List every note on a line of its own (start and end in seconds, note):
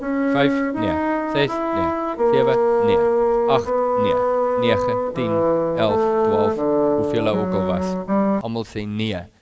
0.00 0.73 C#4
0.73 1.46 D#4
1.47 2.17 E4
2.17 3.63 A#3
3.64 5.10 B3
5.14 5.87 E3
5.87 6.55 A3
6.55 7.28 D3
7.31 8.05 F#3
8.07 8.41 G3